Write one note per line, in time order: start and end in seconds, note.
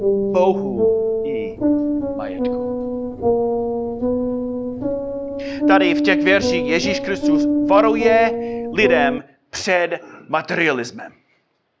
0.00 0.76 G3
0.76 1.56 A3
1.60 2.00 D4
2.00 2.38 C#4
2.38 3.18 B3
3.21 4.00 A#3
4.00 4.80 B3
4.81 5.59 C#4
5.59 6.39 D4
6.41 6.81 B3
6.82 7.20 C#4
7.20 7.98 D4
7.98 8.78 A#3
8.81 9.18 B3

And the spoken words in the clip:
Bohu i majetku. Tady v těch verších Ježíš Kristus varuje lidem před materialismem.